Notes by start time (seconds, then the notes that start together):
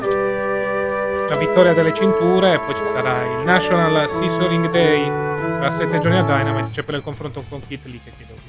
0.00 G3 G4 B4 D5
1.30 G#3 E4 E5
1.94 A3 A4 C#5
2.76 G#3
3.44 F#3 D4 D5
4.08 E3 E4 C#5
4.72 D3 F#4
4.79 B4
5.40 E3 E4
5.73 G#4
5.90 D4
6.03 A2 C#4 E4 A4